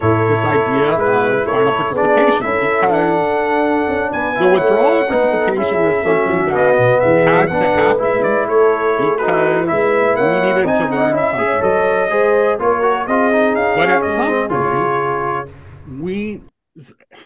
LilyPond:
<<
  \new Staff \with { instrumentName = "trumpet" } { \time 4/4 \tempo 4 = 124 cis''2 b'4 cis''4 | d''4 e''4 fis''2~ | fis''8 gis''4 fis''2 e''8~ | e''4. dis''4 e''4 fis''8~ |
fis''8 e''8 d''8 cis''4. b'4 | e''4 fis''4 gis''8 fis''8 e''4 | dis''2 cis''4 dis''4 | f''4 dis''4 cis''2 | }
  \new Staff \with { instrumentName = "horn" } { \time 4/4 a'2 b'4 a'4 | gis'4 a'2.~ | a'8 b'8 cis''4. b'8 a'8 gis'8~ | gis'8 fis'2 gis'4 b'8~ |
b'4. a'4 gis'8 fis'4 | b'4 cis''4 dis''4. cis''8~ | cis''4 c''4 ais'4 gis'4~ | gis'1 | }
  \new Staff \with { instrumentName = "trombone" } { \time 4/4 e'1 | d'4 e'4 d'2~ | d'4 e'4. dis'4 e'8~ | e'8 cis'4 b2 d'8~ |
d'8 e'2~ e'8 dis'4 | e'2 dis'4 e'8 gis'8 | a'4 gis'4 f'8 fis'8 f'8 dis'8~ | dis'8 cis'4 c'8 f'2 | }
  \new Staff \with { instrumentName = "tuba" } { \time 4/4 a,4 a4 gis4 a4 | b4 cis'4 d'2 | cis'8 b4 a4 b4 cis'8~ | cis'8 a8 fis8 b8 b,8 e4 b8 |
a8 gis4 a2~ a8 | gis4 ais4 c'4 cis'4 | fis4 gis4 ais4 c'4 | cis'4 gis4 cis2 | }
>>